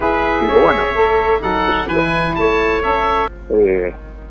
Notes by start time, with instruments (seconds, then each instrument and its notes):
0.00 tuba E4, saxophone G#4, trumpet B4, oboe E5
0.47 tuba C#4, trumpet C#5
0.94 tuba A3, saxophone A4
1.39 tuba F#3, saxophone D#4, trumpet A4, oboe F#5
1.86 tuba E3, saxophone E4, trumpet B4, oboe G#5
2.35 tuba A3, trumpet C#5, oboe A5
2.82 tuba C#4, saxophone A4, oboe E5